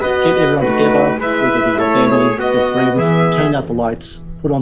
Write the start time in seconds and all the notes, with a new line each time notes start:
0.00 B3 F#4 B4 D#5
0.59 A3 D#4 F#4 B4
1.17 G#3 E4 B4 E5
1.78 A3 A4 C#5
2.10 G#4
2.37 B3 F#4 D#5
2.96 E3 G#4 E5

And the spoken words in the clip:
get everyone together, whether it be your family, your friends, turn out the lights, put on